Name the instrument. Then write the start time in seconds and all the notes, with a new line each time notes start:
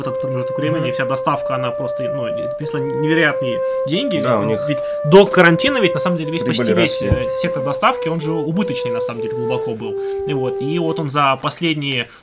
horn
0.00 C5
1.32 D5
2.62 A#4
3.26 C5
3.92 D5
5.23 C5
6.21 B4
6.55 C5
7.86 B4
8.19 A4
8.52 B4
9.14 A4
9.79 G4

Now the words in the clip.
этот промежуток времени, вся доставка, она просто, ну, принесла невероятные деньги. Да, у Ведь- них Ведь до карантина ведь на самом деле весь прибыли почти весь росли. э, сектор доставки, он же убыточный на самом деле глубоко был. И вот, и вот он за последние,